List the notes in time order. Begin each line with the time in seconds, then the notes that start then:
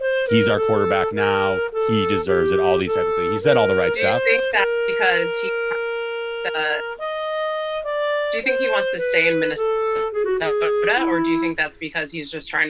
0.00 C5
0.27 A#4
0.56 A4
1.13 A#4
1.71 A4
2.25 G4
2.84 A4
3.41 A#4
3.96 C5
4.55 A#4
6.98 D#5
7.83 D5
8.43 C5
8.97 B4
9.55 A4
10.12 G#4
10.24 F#4
10.41 G#4
10.96 E4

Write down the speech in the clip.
he's our quarterback now. He deserves it. All these types of things. He said all the right stuff. Do you think that because he to, do you think he wants to stay in Minnesota, or do you think that's because he's just trying